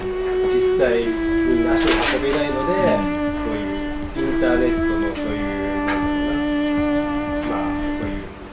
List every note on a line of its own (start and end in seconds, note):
0.00 1.03 F#4
1.04 2.06 E4
2.06 4.13 D4
4.15 5.15 E4
5.15 8.25 D4